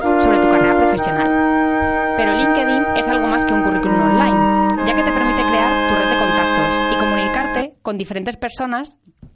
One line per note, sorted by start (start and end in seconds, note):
0.00 0.96 D4
0.00 0.97 F4
0.00 4.76 A#4
0.00 0.95 F5
0.96 3.82 D#4
0.96 7.63 D#4
0.96 3.83 G5
3.84 4.76 G3
3.84 4.76 A#5
4.76 7.61 G#3
4.76 7.62 C5
4.76 7.61 G#5